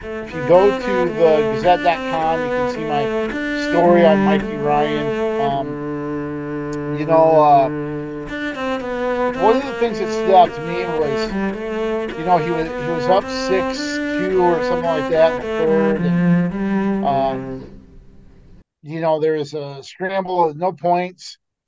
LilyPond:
\new Staff \with { instrumentName = "cello" } { \time 4/4 \tempo 4 = 109 a8 b8 c'8 b8 a4 d'8 c'8 | b4 a4 d'4 g4 | a2 d2~ | d2. d'8 c'8 |
b4 c'8 ais8 a4 ais4 | a8 g8 a4 ais4 b4 | c'4 d'4 b4 c'8 b8 | a8 g8 f4 g4 c4 | }